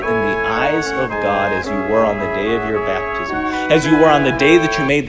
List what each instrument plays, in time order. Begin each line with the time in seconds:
0.00 tuba A3, trombone E4, trumpet C#5 G#5
0.52 trombone D#4, trumpet F#5
0.82 trombone C#4
1.08 tuba G#3, trombone D#4, trumpet C5 G#5
1.63 tuba C#4, trombone C#4, trumpet G#4 E5
1.90 trombone D#4
2.16 trombone E4
2.45 trombone F#4
2.73 trombone G#4, trumpet C#5
3.28 tuba D#4, trombone F#4, trumpet F#5
3.52 trumpet B4
3.81 trombone E4, tuba E4, trumpet G#5
4.38 tuba A3, trumpet C#5 G5